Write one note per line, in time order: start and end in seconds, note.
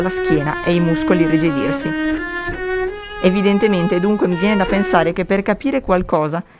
0.00 0.36 F#4
0.37 0.73 F4
0.74 1.46 D#4
1.46 1.80 C#4
1.80 2.17 D#4
2.17 2.53 F4
2.54 2.88 F#4
2.88 4.32 G#4
4.32 4.68 A#4
4.74 5.10 F#4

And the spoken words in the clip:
la schiena e i muscoli irrigidirsi. Evidentemente dunque mi viene da pensare che per capire qualcosa